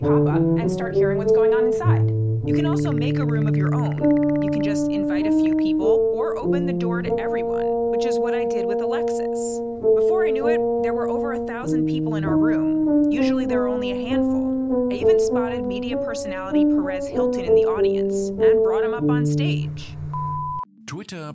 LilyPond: \new Staff \with { instrumentName = "tuba" } { \time 4/4 \tempo 4 = 98 d8 e8 fis8 g8 a4 a,4 | d2~ d8 d'4.~ | d'8 dis'4 a4 f4 ais8~ | ais1 |
a4 ais2 dis4 | dis'4 d'8 c'8 b4 c'4 | b8 a8 b4 cis'4 d'8 cis'8 | b8 a8 g4 a4 d4 | }